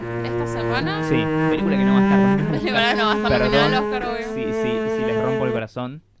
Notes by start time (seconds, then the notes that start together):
0.00 A#2
0.80 D#3
1.58 G3
2.41 G#3
4.03 A3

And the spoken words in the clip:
esta semana. Sí, película que no va a estar también al Oscar. Película no va a estar nominada al Oscar, obvio. Si, si, si les rompo el corazón.